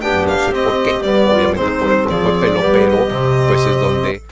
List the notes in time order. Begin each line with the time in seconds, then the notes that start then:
0.00 B3 D4 G4 G5
0.27 F5
0.50 C4 D#5
1.02 G3 B3 D5
1.30 F4
1.55 G#3 C4 D#4 C5
1.79 G3
2.07 F3 G#4 D5
2.58 G3 B3 G4
2.89 D#5
3.11 C3 C4